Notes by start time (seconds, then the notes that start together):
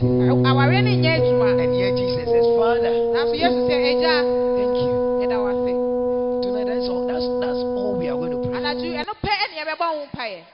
0.00 B2
1.15 B3
2.24 A#3
3.41 B3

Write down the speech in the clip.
Ɛ- Awareɛ no nyɛ. And yet Jesus says, Father, Nanso Yesu sɛ egya thank you. Tonight, that's all, that's, that's all we are going to pray. for. Anadwo ɛno pɛ ɛna yɛbɛbɔ.